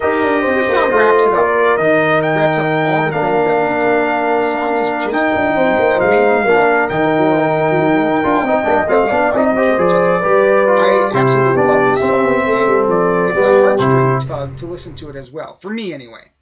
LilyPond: <<
  \new Staff \with { instrumentName = "trumpet" } { \time 4/4 \tempo 4 = 135 dis''2. d''4 | dis''4 g''2 f''4~ | f''2.~ f''8 g''8~ | g''4. f''2 g''8~ |
g''1 | f''4 dis''4 d''2~ | d''4 c''4 d''4 e''4~ | e''4 d''2 c''4 | }
  \new Staff \with { instrumentName = "horn" } { \time 4/4 ais'4 c''2 ais'4~ | ais'1~ | ais'1~ | ais'8 c''2 ais'4.~ |
ais'2. dis''4~ | dis''8 d''4 c''4. b'4~ | b'4 g'2. | a'2 g'2 | }
  \new Staff \with { instrumentName = "trombone" } { \time 4/4 g'2 f'2 | dis'2. d'4~ | d'2.~ d'8 dis'8~ | dis'2~ dis'8 d'4 dis'8~ |
dis'2~ dis'8 f'8 dis'8 d'8 | c'8 d'8 dis'8 g'8 gis'4 g'4 | f'4 e'4 d'4 c'4~ | c'2 b4 e'4 | }
  \new Staff \with { instrumentName = "tuba" } { \time 4/4 dis'8 d'8 c'8 ais8 a4 ais4 | dis2. ais4~ | ais2.~ ais8 dis'8 | d'8 c'8 ais8 gis4 ais4 dis8~ |
dis4. dis'4 d'8 c'8 ais8 | a8 b8 c'4 f4 g4~ | g4 c4 b4 c'8 b8 | a8 g8 f4 g4 c4 | }
>>